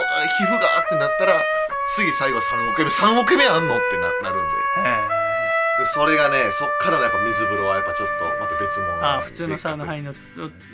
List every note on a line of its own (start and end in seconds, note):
0.00 0.41 F#5
0.41 0.84 E5
0.85 1.69 D#5
1.70 3.38 C#5
3.38 4.23 B4
4.24 5.08 C#5
5.08 5.92 E5
5.92 9.30 D5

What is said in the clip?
う皮膚がってなったら 次最後3オケ目3オケ目あんのってななるんで。それがねそっからのやっぱ水風呂はやっぱちょっとまた別物ーああ普通のサウナい入るの